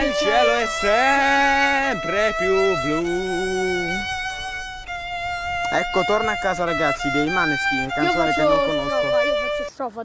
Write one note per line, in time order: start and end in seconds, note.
0.00 0.59 D5
0.59 1.19 E5
1.20 1.81 F#5
1.82 3.04 E5
3.04 4.86 F#5
4.87 6.66 F5
6.66 6.96 E5
6.98 7.26 F5
7.26 7.87 G5
7.89 8.48 F5
8.48 9.69 D5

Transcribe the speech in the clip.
il cielo è sempre più blu. Ecco, torna a casa ragazzi dei Maneskin, canzone che non conosco. strofa, io faccio strofa,